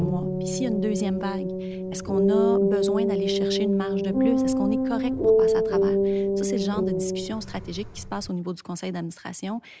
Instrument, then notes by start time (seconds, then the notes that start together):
tuba
0.00 F#3
2.08 G3
4.13 C4
5.21 A3
5.70 G3
6.75 F#3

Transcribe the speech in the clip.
mois? Puis s'il y a une deuxième vague, est-ce qu'on a besoin d'aller chercher une marge de plus? Est-ce qu'on est correct pour passer à travers? Ça, c'est le genre de discussion stratégique qui se passe au niveau du conseil d'administration,